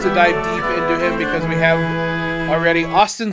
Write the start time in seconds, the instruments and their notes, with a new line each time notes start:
0.00 double bass G3, cello B3, oboe G4 E5
0.18 double bass F#3, cello A3, oboe A4 D5
0.59 double bass G#3, cello B3, oboe E4
1.00 double bass A3, cello C4, oboe C5
1.20 cello D4, oboe F#4
1.36 double bass E3, cello E4, oboe G#4 B4
2.81 oboe C#5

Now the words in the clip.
to dive deep into him because we have already. Austin